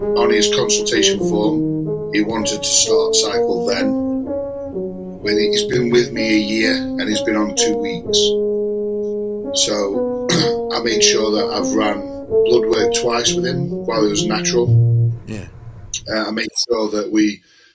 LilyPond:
\new Staff \with { instrumentName = "tuba" } { \time 4/4 \tempo 4 = 127 gis2 g8 f8 dis4 | gis4 cis'4 a4 ais4 | c'4 cis'4 fis4 gis4 | cis4 cis'4 c'4 cis'4 |
ais4 gis2. | cis'4 b4 ais4 gis4 | ais8 c'8 cis'4 a4 ais4 | f4 fis8 dis8 f4 ais,4 | }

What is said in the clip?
on his consultation form, he wanted to start cycle then. But he's been with me a year, and he's been on two weeks. So I made sure that I've ran blood work twice with him while he was natural. Yeah. Uh, I made sure that we